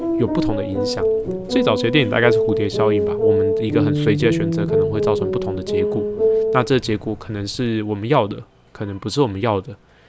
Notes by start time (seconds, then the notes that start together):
0.00 E4
0.27 D#4
0.48 C#4
0.74 B3
0.98 A3
1.25 F#3
1.48 B3
2.21 A3
2.72 G#3
3.18 A3
3.69 D3
4.20 E3
4.68 A3
4.93 G#3
5.18 F#3
5.66 G#3
6.17 A3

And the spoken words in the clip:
有不同的影响。最早期的电影大概是蝴蝶效应吧，我们一个很随机的选择可能会造成不同的结果。那这结果可能是我们要的，可能不是我们要的。